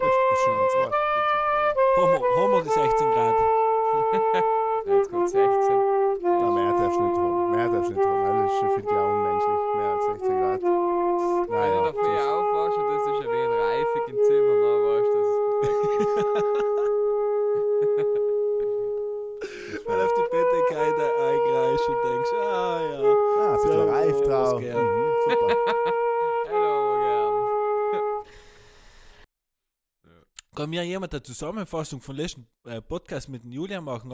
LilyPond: \new Staff \with { instrumentName = "saxophone" } { \time 4/4 \tempo 4 = 68 c''4 d''4 c''8 b'8 a'4~ | a'4. g'16 f'16 g'4 f'4~ | f'4 g'4 gis'4. fis'8 | f'4 ais'8 gis'4. ais'4 |
gis'1~ | gis'2~ gis'8 ais'8 b'8 ais'8~ | ais'2 gis'2 | ais'2 gis'2 | }